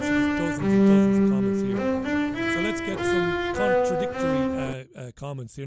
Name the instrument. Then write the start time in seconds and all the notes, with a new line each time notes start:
double bass
0.00 D4
0.60 G3
1.77 C4
2.04 D4
2.34 E4
2.97 F4
3.54 B3
4.13 C4